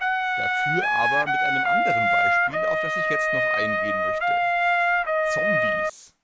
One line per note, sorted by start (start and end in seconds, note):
0.00 0.81 F#5
0.81 1.24 G#5
1.26 1.65 F#5
1.65 2.49 F5
2.52 4.20 D#5
4.20 5.05 F5
5.06 5.90 D#5